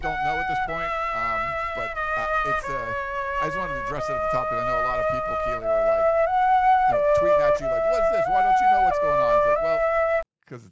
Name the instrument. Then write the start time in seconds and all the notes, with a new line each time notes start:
flute
0.01 F#5
0.67 E5
1.95 D#5
2.62 C#5
3.96 D#5
5.61 E5
6.26 F#5
6.91 D5
7.60 E5
8.24 F#5
8.90 D5
9.55 E5